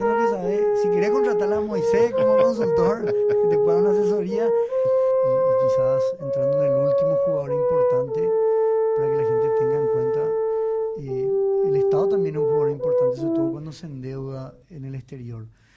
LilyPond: \new Staff \with { instrumentName = "horn" } { \time 4/4 \tempo 4 = 141 ais'4 gis'2. | ais'4 c''4 ais'4 gis'4~ | gis'2 ais'4 c''4~ | c''2~ c''8 cis''4.~ |
cis''4. b'4. a'4~ | a'1~ | a'2 g'2~ | g'4 a'4 b'4 e'4 | }